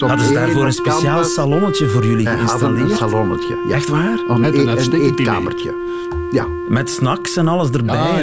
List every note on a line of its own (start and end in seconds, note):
0.00 0.35 D4
0.37 0.74 D#4
0.74 1.47 F4
1.47 2.22 G4
2.25 8.14 F4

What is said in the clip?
Hadden ze daarvoor een speciaal salonnetje voor jullie geïnstalleerd? een salonnetje, ja. Echt waar? Een, Met een, een eetkamertje. Ja. Met snacks en alles erbij.